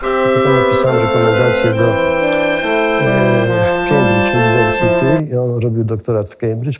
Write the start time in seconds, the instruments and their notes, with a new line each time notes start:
0.01 bassoon C4, horn C4, clarinet G4, oboe E5
0.45 bassoon B3
0.86 bassoon A3, clarinet A4, oboe F5
1.30 clarinet B4
1.72 bassoon E3, clarinet C5, oboe G5
2.19 horn D4
2.60 bassoon A3, horn E4
3.04 bassoon G3
3.46 bassoon F3, horn F4, oboe A5
3.88 bassoon G3
4.32 bassoon A3
4.78 bassoon F3, horn E4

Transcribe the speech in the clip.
I potem opisałem rekomendacje do e, Cambridge University i on robił doktorat w Cambridge.